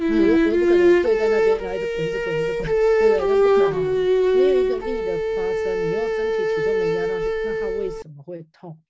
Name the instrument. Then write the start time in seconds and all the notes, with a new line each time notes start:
viola
0.00 E4
0.52 F4
1.04 A4
1.58 A#4
2.66 A4
3.19 G4
3.72 F#4
4.81 A4